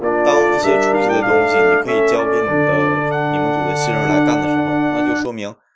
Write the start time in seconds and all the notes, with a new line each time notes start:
0.00 A#3 D4 F4 D5
0.30 A3
0.62 G3 A#4 E5
0.94 F5
1.09 G5
1.22 A3 A4 F5
1.84 C#4 E5
2.18 D5
2.47 D3 D4
3.10 F#5
4.05 D4